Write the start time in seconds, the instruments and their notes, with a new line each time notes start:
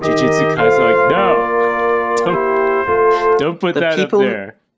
0.00 tuba D#3, trombone G4, horn A#4, trumpet D#5
0.56 tuba A3, trombone F4, horn C5, trumpet F5
1.13 tuba A#3, horn A#4, trumpet D5
2.27 trombone E4, horn G4, trumpet C5
2.86 tuba A3, trombone F4, horn A4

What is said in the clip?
Jujutsu Kaisen, like, no, don't don't put The that people- up there.